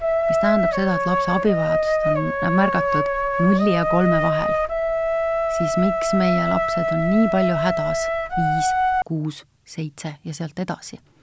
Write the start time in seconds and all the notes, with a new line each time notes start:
0.00 E5
0.72 C#5
1.45 D#5
2.15 C#5
3.58 D#5
4.68 E5
8.29 F#5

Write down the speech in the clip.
mis tähendab seda, et lapse abivajadust on märgatud nulli ja kolme vahel, siis miks meie lapsed on nii palju hädas viis, kuus, seitse ja sealt edasi